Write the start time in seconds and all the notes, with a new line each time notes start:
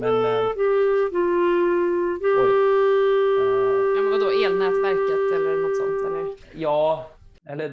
0.00 A4
0.55 G4
1.11 F4
2.20 G4